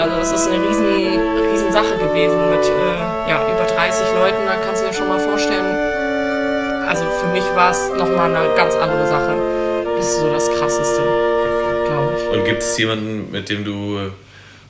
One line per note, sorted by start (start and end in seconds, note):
0.00 1.00 G#3
0.00 1.96 E4
0.00 1.01 B4
0.00 0.49 E5
0.51 1.00 D5
1.01 1.99 A3
1.01 2.49 A4
1.01 1.99 C#5
1.96 2.95 D3
1.96 2.94 F#4
1.96 2.97 D5
2.49 2.97 B4
2.95 4.92 A3
2.95 6.89 A4
2.95 4.93 C#5
2.95 4.92 E5
4.92 5.93 D4
4.92 7.88 D5
4.92 6.89 F#5
5.93 6.91 C#4
6.89 7.89 B3
6.89 8.85 G4
6.89 7.90 G5
7.88 8.36 C4
7.88 9.84 C5
7.88 8.86 D#5
8.36 8.85 A#3
8.85 9.84 A3
8.85 12.78 F4
8.85 9.35 F5
9.36 9.84 D#5
9.84 12.78 A#3
9.84 12.78 A#4
9.84 12.78 D5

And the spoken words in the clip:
Also das ist eine riesen, riesen Sache gewesen mit äh, ja, über 30 Leuten, da kannst du dir schon mal vorstellen, also für mich war es nochmal eine ganz andere Sache. Das ist so das Krasseste, Okay. glaube ich. Und gibt es jemanden, mit dem du.